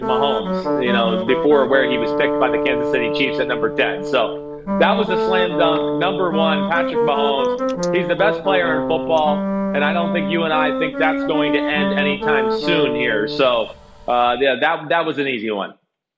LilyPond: \new Staff \with { instrumentName = "bassoon" } { \time 4/4 \tempo 4 = 143 a4 fis8 d8 g8 fis8 e8 a8 | d1~ | d2. g4 | a4 d2 g4 |
c'8 ais8 a8 b8 c'8 f4 e8 | d8 c4. g2~ | g4 c'4 cis'4 d'4 | g4 a4 d2 | }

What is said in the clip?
Mahomes, you know, before where he was picked by the Kansas City Chiefs at number 10. So that was a slam dunk. Number one, Patrick Mahomes. He's the best player in football, and I don't think you and I think that's going to end anytime soon here. So uh, yeah, that that was an easy one.